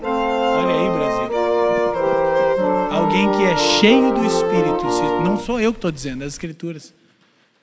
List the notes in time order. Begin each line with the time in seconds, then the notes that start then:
0.00 A3 C4 C5 F5
0.64 D#5
1.27 A#3 F4 A#4 D5
1.93 E3 G4 C5
2.56 F#3 D4 A4
2.89 G3 A#4
3.20 G4
3.52 D3 F4
3.83 D#3 C4 G4
4.16 F3 A4
4.49 D4 F4
4.63 D#4
4.81 A#2 D4 A#4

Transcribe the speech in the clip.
Olha aí, Brasil. Alguém que é cheio do Espírito, se, não sou eu que estou dizendo, é as Escrituras.